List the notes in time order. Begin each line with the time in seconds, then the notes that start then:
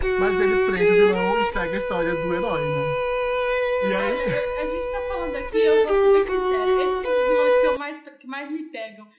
0.02 F#4
0.77 G#4
1.14 A#4
1.53 B4
5.51 A4
5.88 G4
6.28 F#4
7.04 B4